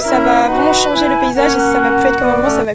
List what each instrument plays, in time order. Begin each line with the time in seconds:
0.00 bassoon C#4, clarinet E4, oboe A#4, flute E5
0.41 bassoon D#4, oboe B4, flute F#5
0.48 clarinet F#4
0.89 bassoon E4, clarinet E4, flute G#5
1.33 bassoon A#3, clarinet C#4, oboe C#5, flute F#5
1.57 oboe F#4
2.19 clarinet B3, bassoon B3, flute D5
2.41 bassoon A3, clarinet C#4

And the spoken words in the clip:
ça va vraiment changer le paysage et ça va plus être comme avant, ça va